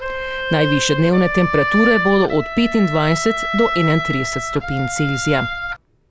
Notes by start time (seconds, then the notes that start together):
0.00 C5
1.12 D5
2.29 E5
4.60 F5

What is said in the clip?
Najviše dnevne temperature bodo od 25 do 31 stopinj Celzija.